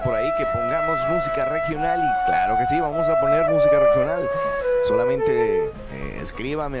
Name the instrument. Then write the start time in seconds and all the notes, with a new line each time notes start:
flute
0.00 E5
1.74 F#5
2.91 E5
3.47 D5
4.05 C#5
4.62 B4
5.17 A4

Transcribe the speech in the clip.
por ahí que pongamos música regional y claro que sí, vamos a poner música regional. Solamente eh, escríbame